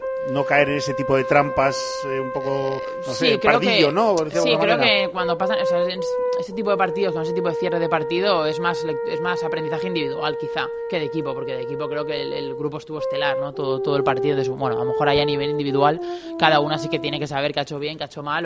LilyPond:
\new Staff \with { instrumentName = "horn" } { \time 4/4 \tempo 4 = 111 c''1~ | c''1 | d''4 c''8 b'8 c''4 b'4 | ais'1~ |
ais'1~ | ais'1 | c''4 g'2 a'4~ | a'4 g'8 f'8 e'2 | }